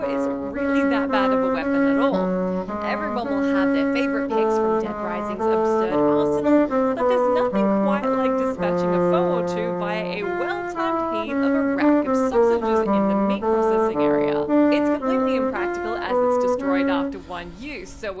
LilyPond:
\new Staff \with { instrumentName = "bassoon" } { \time 4/4 \tempo 4 = 112 cis4 cis'4 c'4 cis'4 | fis4 gis4 cis'2 | a4 gis4 a4 d4 | d'8 c'8 b4 g4 c'4 |
f2. f'4 | e'4 cis'4 d'8 c'8 ais8 a8 | g4 a4 d4 d'4 | c'4 f'4 b4 cis'4 | }